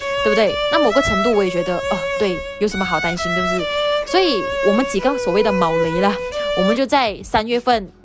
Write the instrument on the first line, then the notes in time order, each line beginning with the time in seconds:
violin
0.00 C#5
0.46 D5
0.89 E5
1.33 C#5
2.70 F#5
3.17 E5
3.58 D5
4.07 C#5
4.97 B4
6.31 D5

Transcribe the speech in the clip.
对不对？那某个程度我也觉得，哦，对，有什么好担心，对不对？所以我们几个所谓的毛雷啦，我们就在三月份